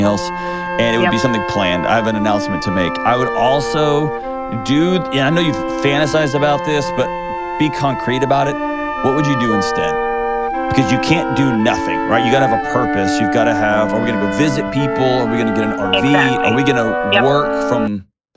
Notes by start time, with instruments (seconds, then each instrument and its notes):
0.00 bassoon F3, clarinet F4, oboe C5, flute A5
1.05 bassoon F4
1.60 bassoon E4
2.10 bassoon D4, oboe D5
2.62 bassoon C4
3.16 bassoon A#3, flute G5
4.21 bassoon C4, oboe C5
5.29 clarinet E4
6.31 bassoon F3, clarinet F4, flute A5
7.35 bassoon F4
7.88 bassoon E4
8.38 bassoon D4, oboe D5
8.94 bassoon C4
9.46 bassoon A#3, flute G5
10.50 bassoon C4, clarinet E4, oboe C5
11.05 oboe A#4
11.57 bassoon C#4, oboe A4, flute A5
12.10 flute G5
12.60 bassoon D4, clarinet D4, flute F#5
13.68 bassoon G3, oboe B4, flute E5
14.73 bassoon A3, clarinet C#4, oboe A4
15.25 oboe G4
15.79 bassoon A#3, oboe F#4, flute F#5
16.82 bassoon B3, clarinet B3, flute D5
17.35 bassoon A3, clarinet C#4